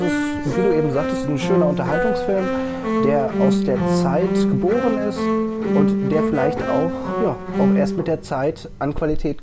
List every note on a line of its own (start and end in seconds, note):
0.00 0.47 D4
0.51 0.94 A#3
0.94 1.40 C4
1.40 1.87 F3
1.90 2.37 B3
2.38 2.83 C4
2.83 3.30 A3
3.30 3.77 G3
3.78 4.24 F3
4.24 4.71 G3
4.74 5.16 C4
5.16 5.63 A3
5.65 6.11 G3
6.11 6.33 A3
6.33 6.57 B3
6.59 7.05 C4
7.05 7.51 F#3
7.52 7.99 G3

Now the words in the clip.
ist, wie du eben sagtest, ein schöner Unterhaltungsfilm, der aus der Zeit geboren ist und der vielleicht auch, ja, auch erst mit der Zeit an Qualität